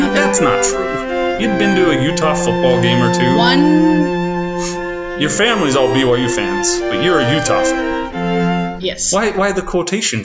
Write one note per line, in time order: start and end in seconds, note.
0.00 0.37 G3
0.00 1.05 G4
0.00 0.69 B4
0.00 0.34 G5
0.37 0.71 B3
0.37 0.70 F5
0.69 1.34 C4
0.69 6.75 C5
0.69 1.05 E5
1.06 1.39 F4
1.06 1.41 F5
1.34 2.01 C3
1.34 2.06 E4
1.41 2.07 G5
2.06 4.76 F3
2.06 5.44 F4
2.06 5.44 A5
4.76 5.43 F4
5.44 6.10 E4
5.44 6.11 G4
5.44 6.11 A#5
6.10 6.77 F4
6.10 7.11 F4
6.10 6.79 A5
6.77 7.43 A#3
6.77 7.45 D5
6.77 8.12 G5
7.11 7.28 E4
7.31 7.46 D4
7.43 8.10 C4
7.43 8.09 E4
7.43 7.78 C5
7.78 8.11 A#4
8.09 8.82 F3
8.09 8.76 C4
8.09 8.79 A4
8.09 8.79 F5